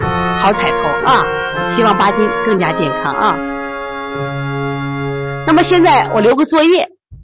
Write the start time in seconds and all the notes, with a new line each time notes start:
0.00 F3 F#4 A4 D#5
0.51 A#3 F4 A#4 C#5
1.02 D#3 F#4 C5
1.55 F3 F4 A4
2.05 A#3 A#4 C#5
2.58 C4 D#4 G#4 D#5
3.07 C#4 F5
4.15 C#3
6.06 D#4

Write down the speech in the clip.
好彩头啊！希望八斤更加健康啊。那么现在我留个作业。